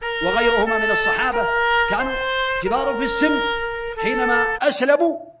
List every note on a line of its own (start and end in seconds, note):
0.01 0.65 A#4
0.65 1.31 A4
1.32 1.98 A#4
1.98 2.64 C5
2.64 3.96 A#4
3.96 4.59 A4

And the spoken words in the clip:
وغيرهما من الصحابة كانوا كبار في السن حينما أسلموا